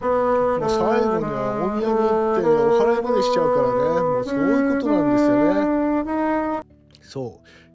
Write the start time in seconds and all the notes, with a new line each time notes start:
0.01 B3
0.60 A3
1.20 G#3
1.85 A3
2.42 A#3
3.03 B3
4.24 C#4
4.83 D4
6.05 D#4